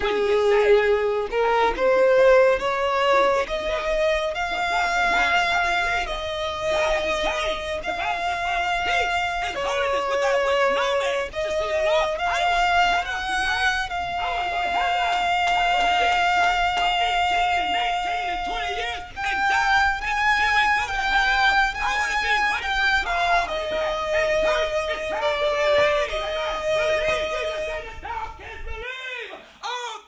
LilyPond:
\new Staff \with { instrumentName = "violin" } { \time 4/4 \tempo 4 = 69 gis'4. ais'8 c''4 cis''4 | dis''4 f''2 dis''4~ | dis''4 f''2 cis''4~ | cis''4 dis''4 f''4 fis''4 |
f''1~ | f''2 g''4 gis''4 | g''4 gis''4 g''8 f''8 dis''4~ | dis''4 d''4 dis''2 | }